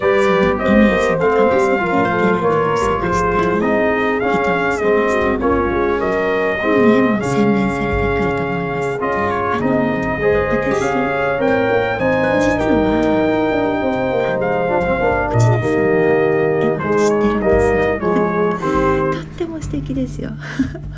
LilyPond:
<<
  \new Staff \with { instrumentName = "trumpet" } { \time 4/4 \tempo 4 = 100 d''4 dis''4 f''2 | cis''4 c''4 dis''4 f''4 | dis''4 cis''4 dis''2 | f''2. dis''8 cis''8 |
dis''2 f''4 g''4 | gis''4 g''2. | f''4. dis''2~ dis''8 | c''8 cis''8 dis''4 cis''4 c''4 | }
  \new Staff \with { instrumentName = "horn" } { \time 4/4 b'4 c''2 ais'8 a'8 | ais'4 gis'2.~ | gis'8 fis'8 f'4 ais'4 gis'4~ | gis'1~ |
gis'4 c''4 cis''2 | c''4 ais'2 c''4~ | c''4. ais'16 gis'16 g'2 | dis'2 gis'4 g'4 | }
  \new Staff \with { instrumentName = "trombone" } { \time 4/4 g'2 c'4 f'4~ | f'2 dis'4 cis'4 | c'4 cis'2 c'4 | cis'2. f'4 |
dis'4 gis'2 ais'4 | dis'1~ | dis'8 d'16 c'16 d'4 ais2 | gis4 ais4 gis4 c'4 | }
  \new Staff \with { instrumentName = "tuba" } { \time 4/4 g4 c'8 ais8 a8 g8 f4 | ais4 f4 c'4 cis'4 | gis4 ais8 gis8 fis4 gis4 | cis2. cis'4 |
c'4 gis4 cis'4 c'8 ais8 | c'8 d'8 dis'4. d'8 c'8 ais8 | gis8 f8 ais8 ais,8 dis2 | gis4 g4 f4 dis4 | }
>>